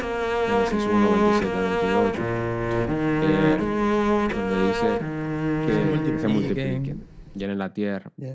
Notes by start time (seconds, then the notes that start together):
0.00 A#3
0.71 G#3
1.43 A#3
2.17 A#2
2.88 D#3
3.58 G#3
4.31 A#3
5.00 D#3